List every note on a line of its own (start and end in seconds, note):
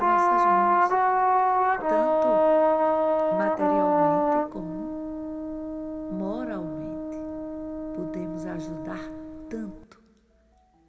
0.00 0.90 F4
0.90 1.79 F#4
1.80 3.58 D#4
3.58 4.47 D4
4.47 9.83 D#4